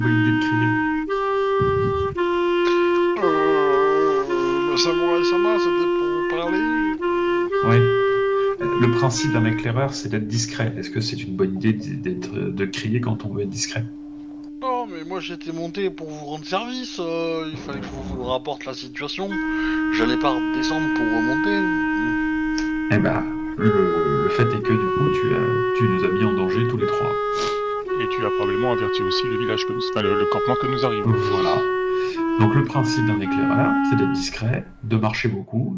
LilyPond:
\new Staff \with { instrumentName = "clarinet" } { \time 4/4 \tempo 4 = 56 dis'4 g'4 f'4 g'4 | f'2 dis'8 f'8 g'4 | f'8 dis'8 d'2.~ | d'1~ |
d'2 dis'2~ | dis'2 gis'4 fis'4~ | fis'4 gis'4 fis'2 | gis'4 fis'4 e'8 dis'8 cis'4 | }